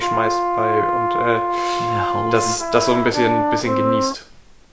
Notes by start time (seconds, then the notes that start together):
0.00 F4
2.59 E4
3.11 D4
3.64 C4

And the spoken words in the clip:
schmeißt bei und äh, das, das so ein bisschen, bisschen genießt.